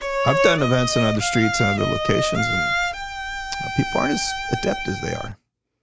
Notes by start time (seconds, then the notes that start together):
0.01 C#5
0.58 D#5
1.19 F5
1.78 D#5
2.35 F5
2.93 G5